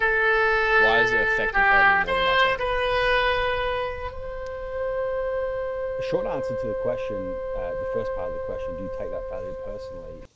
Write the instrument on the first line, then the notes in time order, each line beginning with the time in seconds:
oboe
0.00 A4
1.53 G4
2.07 C5
2.59 B4
4.11 C5